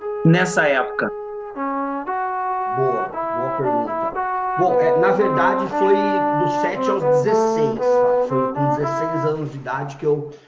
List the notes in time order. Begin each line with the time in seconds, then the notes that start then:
0.00 G#4
1.55 C#4
2.06 F#4
3.13 E4
3.63 D4
3.86 E4
4.14 F#4
4.66 B3
5.17 C4
5.70 D4
6.74 C4
6.99 B3
7.24 A3
7.77 B3
8.28 C4
8.53 D4
8.82 E4